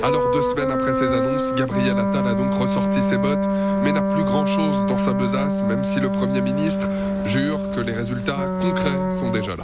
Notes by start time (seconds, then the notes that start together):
0.00 B3
0.57 C4
1.69 G3
8.35 F#3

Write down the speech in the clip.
Alors deux semaines après ces annonces, Gabriel Attal a donc ressorti ses bottes, mais n'a plus grand-chose dans sa besace, même si le Premier ministre jure que les résultats concrets sont déjà là.